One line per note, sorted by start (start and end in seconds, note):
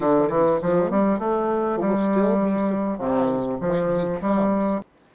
0.00 0.29 D3
0.29 0.59 E3
0.61 0.90 F3
0.90 1.19 G3
1.19 1.79 A3
1.80 2.98 G3
2.98 3.58 C3
3.60 4.20 F3
4.21 4.81 G3